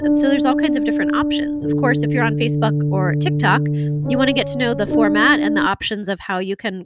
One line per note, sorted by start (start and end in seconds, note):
0.00 1.61 D4
1.61 4.04 D3
4.05 4.86 C#4
4.90 5.66 D4